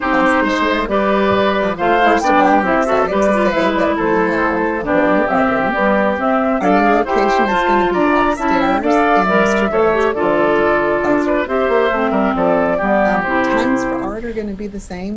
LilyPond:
<<
  \new Staff \with { instrumentName = "flute" } { \time 4/4 \tempo 4 = 136 c''2 d''2 | f''4 g''4 e''4 d''4 | e''8 d''8 c''2 d''4 | e''4 d''4 e''4 f''4 |
g''4 a''4 ais''4 a''8 g''8 | f''4 e''2 d''4~ | d''2 e''2 | d''2 c''2 | }
  \new Staff \with { instrumentName = "oboe" } { \time 4/4 g'4 c''4 b'2 | c''4 d''8 g'4 a'8 b'4~ | b'4 a'2 g'4~ | g'2. d''4 |
c''2 d''4 e''4 | d''2 cis''4 a'4~ | a'4. b'8 c''4. ais'8 | a'4 g'2. | }
  \new Staff \with { instrumentName = "clarinet" } { \time 4/4 dis'2 g'2 | f'8 e'8 d'4 e'8 fis'8 g'8 f'8 | e'2. d'4 | c'4 g4 c'4 a'8 gis'8 |
g'4 f'2 e'4 | a'4 ais'4 a'8 g'8 f'4~ | f'2 g'4 c'4~ | c'4 b4 e'2 | }
  \new Staff \with { instrumentName = "bassoon" } { \time 4/4 c'4 gis4 g2 | a4 b4 c'4 g4 | gis4 a2 b4 | c'4 b4 c'4 d'4 |
e'4 f'4 d'4 cis'4 | d'4 g4 a4 d4~ | d4 d'4 c'8 ais8 a8 g8 | f4 g4 c2 | }
>>